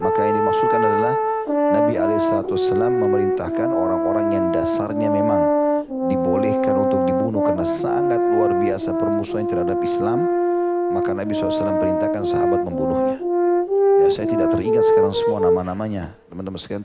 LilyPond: \new Staff \with { instrumentName = "horn" } { \time 4/4 \tempo 4 = 123 a'2. d'4 | e'4 fis'2 e'4~ | e'2 d'2 | c'2. d'8 e'8 |
f'2 e'4 f'4~ | f'2. dis'4~ | dis'4 f'4 c'4 f'4 | g'4 e'4 a'4 ais'8 a'8 | }